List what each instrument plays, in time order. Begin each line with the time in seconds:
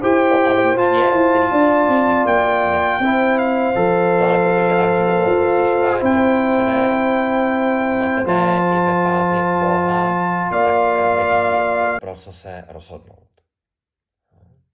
0.00 tuba E4, trombone G4, horn C5, trumpet G5
0.76 trombone F4, tuba F4, trumpet A5
1.12 tuba E4
1.51 tuba D4, horn D5
1.88 tuba C4
2.25 tuba A#3, trumpet G5
2.99 tuba C4, trombone E4, horn C5
3.38 trumpet F5
3.75 tuba F3, trombone A4
5.26 tuba F4
5.99 tuba C4, trombone E4, trumpet G5
8.25 tuba F3, trombone F4, trumpet A5
10.51 tuba A#3, horn D5, trumpet F5